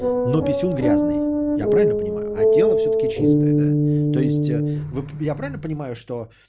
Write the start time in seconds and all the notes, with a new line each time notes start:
0.00 B3
0.41 C#4
0.81 D4
1.63 G#3
2.36 A3
3.18 D3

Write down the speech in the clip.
но писюн грязный. Я правильно понимаю? А тело все-таки чистое, да? То есть, э, вы... я правильно понимаю, что